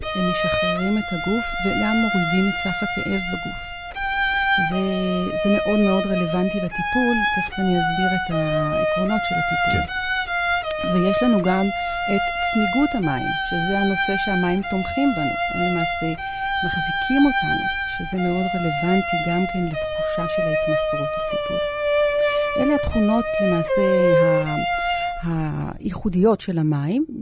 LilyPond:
\new Staff \with { instrumentName = "violin" } { \time 4/4 \tempo 4 = 76 dis''4 f''2.~ | f''4 g''4 dis''2~ | dis''8 gis''4 fis''4 dis''4 f''8~ | f''8 fis''8 f''8 dis''4 f''4.~ |
f''8 g''2 f''4.~ | f''8 g''2~ g''8 f''4~ | f''4 dis''2 d''4~ | d''4 dis''4 c''4 f''4 | }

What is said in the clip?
הם משחררים את הגוף וגם מורידים את סף הכאב בגוף. זה, זה מאוד מאוד רלוונטי לטיפול, תכף אני אסביר את העקרונות של הטיפול. כן. ויש לנו גם את צמיגות המים, שזה הנושא שהמים תומכים בנו. הם למעשה מחזיקים אותנו, שזה מאוד רלוונטי גם כן לתחושה של ההתמסרות בטיפול. אלה התכונות למעשה הייחודיות של המים.